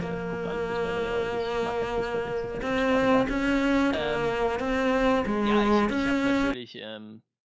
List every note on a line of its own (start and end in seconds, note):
0.00 2.61 A#3
2.61 3.27 C4
3.29 3.94 C#4
3.94 4.59 A#3
4.59 5.24 C4
5.25 5.89 G#3
5.89 6.54 C#4